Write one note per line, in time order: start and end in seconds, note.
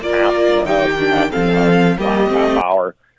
0.00 0.65 A#3
0.00 0.65 F4
0.00 0.66 A#4
0.00 0.65 D5
0.65 1.30 D#3
0.65 0.97 D#4
0.65 1.31 G4
0.65 1.30 G5
0.98 1.30 D4
1.31 1.97 F3
1.31 1.96 C4
1.31 1.96 A4
1.31 1.97 F5
1.97 2.30 G3
1.97 2.27 A#3
1.97 2.61 G4
1.97 2.61 D#5
2.27 2.61 A3
2.27 2.60 C4